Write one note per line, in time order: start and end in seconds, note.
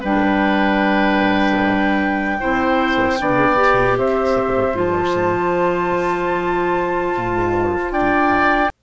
0.00 2.40 G3
0.00 2.39 D4
0.00 2.37 B4
0.00 3.98 G5
2.39 3.20 C4
2.39 3.18 E4
2.39 3.19 C5
3.18 3.96 B3
3.18 3.55 D4
3.18 3.98 D5
3.55 4.73 G4
3.96 4.75 C4
3.96 7.92 C5
3.96 4.76 E5
4.73 7.13 F3
4.73 8.68 F4
4.73 7.92 A5
7.13 7.91 F4
7.91 8.70 D4
7.91 8.70 D5
7.91 8.70 G5